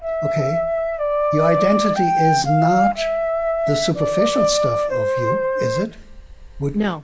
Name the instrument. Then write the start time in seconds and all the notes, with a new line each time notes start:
flute
0.00 E5
0.98 D5
1.94 G5
2.44 F5
2.95 E5
3.94 D5
4.90 C5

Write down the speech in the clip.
Okay. Your identity is not the superficial stuff of you, is it? Would, No.